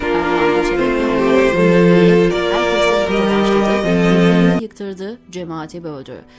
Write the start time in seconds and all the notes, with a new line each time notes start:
0.00 A#3 D4 F4 A#4
0.76 A3 C4 C5
1.17 G4
1.50 F3 F4 A4
2.30 A#3 A#4 D5
3.07 G3 G4 D#5
3.83 F3 C4 A4